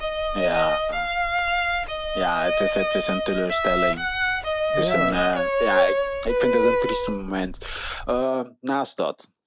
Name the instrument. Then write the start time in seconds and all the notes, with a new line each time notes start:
violin
0.00 D#5
0.92 F5
1.87 D#5
3.49 E5
3.96 F#5
4.43 D#5
4.89 E5
5.13 D#5
5.35 C#5
6.27 B4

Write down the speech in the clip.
ja. Ja, het is, het is een teleurstelling. Het is Ja. een, eh, ja, ik, ik vind het een trieste moment. Eh, naast dat,